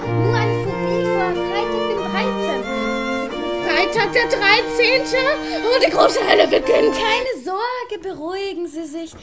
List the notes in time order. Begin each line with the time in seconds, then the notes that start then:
0.00 A#2 D4 F4 A#4
0.64 F3 F4 A#4 C5
1.00 A4
1.33 A#3 A#4 D5
1.63 A3
1.97 G3 G4 D#5
2.62 A3 C4 C5 F5
3.30 A#3 F4 A#4 D5
3.96 D#3 D#4 G5
5.95 D#4
6.60 C4 C5 A5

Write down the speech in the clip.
nur eine Phobie vor Freitag, dem 13. Freitag der 13. und die große Hölle beginnt. Keine Sorge, beruhigen Sie sich.